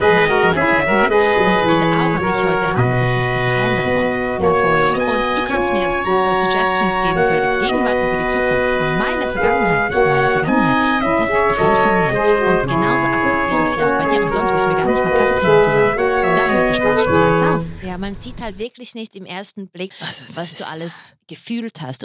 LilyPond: <<
  \new Staff \with { instrumentName = "trumpet" } { \time 4/4 \tempo 4 = 109 dis''4 e''4 dis''4 cis''4~ | cis''4 dis''2. | cis''4 gis''2 ais''4~ | ais''4 fis''4 dis''2~ |
dis''4 f''4 fis''4 gis''4 | e''4 dis''2 cis''4~ | cis''2. dis''4 | e''4 fis''8 e''8 dis''4 cis''4 | }
  \new Staff \with { instrumentName = "oboe" } { \time 4/4 b'8 ais'8 gis'8 ais'8 b'2 | ais'4 b'2. | cis''4 dis''4 cis''2~ | cis''2 b'2~ |
b'2 cis''4 dis''4~ | dis''8 cis''4. c''4 gis'4~ | gis'4 fis'8 gis'8 ais'4 b'4~ | b'4 cis''4. b'4. | }
  \new Staff \with { instrumentName = "saxophone" } { \time 4/4 gis'8 fis'8 e'8 fis'8 gis'2 | fis'1~ | fis'2 f'4 fis'4~ | fis'1~ |
fis'4 gis'4 fis'4 dis'4 | e'8 gis'8 a'4 gis'8 fis'8 e'4~ | e'8 dis'8 cis'4 fis'2 | gis'4 fis'4. gis'16 a'16 gis'4 | }
  \new Staff \with { instrumentName = "tuba" } { \time 4/4 gis4 cis'4 gis8 fis8 e4 | fis4 b,2 b4 | ais4 b4 cis'4 fis4~ | fis4 ais4 b2~ |
b4 ais8 gis8 ais4 c'4 | cis'4 fis4 gis4 cis4 | cis'8 b8 ais8 gis8 fis4 b8 ais8 | gis4 ais4 b4 e4 | }
>>